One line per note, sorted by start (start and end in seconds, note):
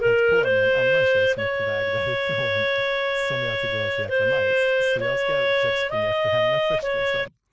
0.00 0.44 A#4
0.44 1.35 C5
1.37 4.09 C#5
4.09 5.00 C5
5.00 5.90 C#5
5.90 6.81 D#5
6.81 7.27 C#5